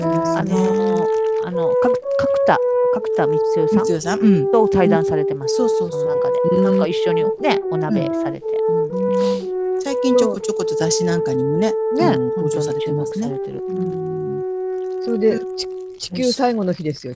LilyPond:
\new Staff \with { instrumentName = "horn" } { \time 4/4 \tempo 4 = 120 e'4 a'2 b'4 | cis''4 b'4 a'2 | g'2~ g'8. a'4 b'16~ | b'4.~ b'16 a'4 g'8 fis'8 e'16~ |
e'8. a'4 b'4 fis'4 b'16~ | b'8. a'2.~ a'16~ | a'2~ a'8 g'8 fis'4~ | fis'1 | }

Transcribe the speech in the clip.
あのあの角角田角田光代さん？さん、うん、と対談されてます。そうそうそう。その中で、うん。なんか一緒にねお鍋されて、うん。最近ちょこちょこと雑誌なんかにもねね登場されてますね。されてる。ううん。んそれでち地球最後の日ですよ。